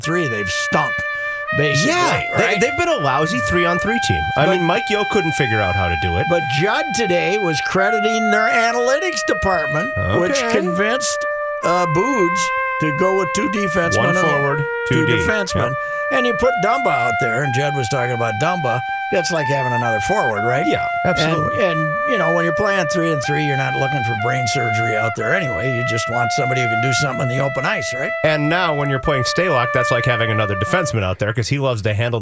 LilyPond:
\new Staff \with { instrumentName = "trumpet" } { \time 4/4 \tempo 4 = 62 d''4. dis''8 f''4 d''4 | g''1 | f''4 dis''2 d''4 | c''2 d''4 ais'4 |
d''4 f''4 g''2 | a''8 g''8 f''4 d''2 | g''4 f''4 e''4 f''4 | e''2 d''2 | }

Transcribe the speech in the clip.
three, they've stunk. Basically, Yeah, right. they, have been a lousy three on three team. I mean, Mike Yeo couldn't figure out how to do it. but Judd today was crediting their analytics department, which convinced uh, Boods to go with two defensemen, One forward, two defensemen, and you put Dumba out there. And Judd was talking about Dumba. That's like having another forward, right? Yeah, absolutely. And, and you know, when you're playing three and three, you're not looking for brain surgery out there anyway. You just want somebody who can do something in the open ice, right? And now, when you're playing Stalock, that's like having another defenseman out there because he loves to handle